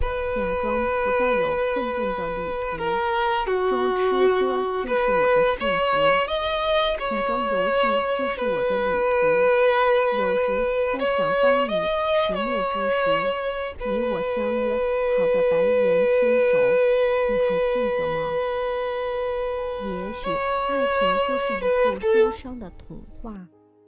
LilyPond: \new Staff \with { instrumentName = "violin" } { \time 4/4 \tempo 4 = 86 b'1 | ais'4 fis'2 b'4 | cis''4 dis''4 cis''2 | b'2.~ b'8. cis''16~ |
cis''8. dis''4 cis''2 b'16~ | b'1~ | b'1~ | b'4 cis''2 b'8 a'8 | }